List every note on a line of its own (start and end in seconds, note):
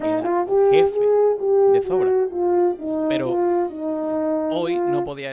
0.00 0.23 D#4
0.23 0.46 F4
0.47 0.91 G4
0.91 1.37 G#4
1.38 1.83 G4
1.83 2.30 F#4
2.30 2.76 F4
2.78 3.24 D#4
3.24 3.70 F4
3.70 4.62 D#4
4.62 5.08 F4